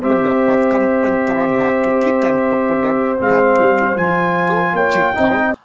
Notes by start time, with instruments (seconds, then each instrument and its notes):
0.00 tuba C4, trombone G4, horn C5, trumpet E5
3.18 tuba G#3, trombone C4, trumpet F5
3.59 tuba G3
3.96 tuba F3, trombone F4, trumpet G#5
4.73 tuba A#3, horn C#5, trumpet G5
5.13 tuba C4, trombone D#4, horn D#5